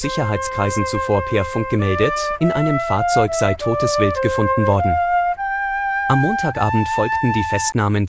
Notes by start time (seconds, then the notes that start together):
0.01 C5
1.78 D5
2.39 E5
2.96 F5
3.26 E5
3.59 D5
4.15 C5
4.76 F5
5.36 G5
6.53 A5